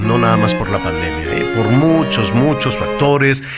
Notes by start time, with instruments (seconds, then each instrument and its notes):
0.00 cello F3, viola F4, violin C#5 G#5
0.29 viola D#4, violin C5
0.61 cello A#3, viola C#4, violin A#4 F#5
0.95 viola D#4
1.22 cello C#4, viola F4, violin G#4 F5
1.56 violin C#5
1.86 cello G3, viola A#4, violin D#5
2.47 cello G#3, viola G#4, violin C5